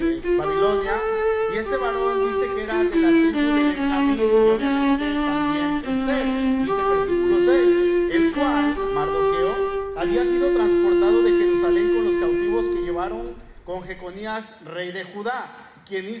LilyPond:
\new Staff \with { instrumentName = "viola" } { \time 4/4 \tempo 4 = 144 e'8 f'8 g'4 a'2 | g'2~ g'8 f'8 e'4 | d'4 cis'4 a4 cis'4 | d'2 c'2 |
g'4 f'2~ f'8 e'8 | d'4 g'2. | f'1~ | f'1 | }